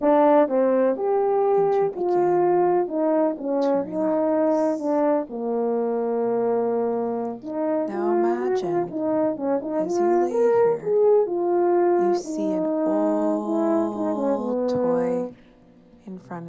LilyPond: \new Staff \with { instrumentName = "horn" } { \time 4/4 \tempo 4 = 125 d'4 c'4 g'2 | f'2 dis'4 cis'4 | dis'2 d'4 ais4~ | ais2.~ ais8 dis'8~ |
dis'8 f'4 fis'8 f'8 dis'4 cis'8 | dis'8 f'4 ais'4 gis'4 f'8~ | f'4. dis'2~ dis'8 | e'4 dis'8 cis'8 b2 | }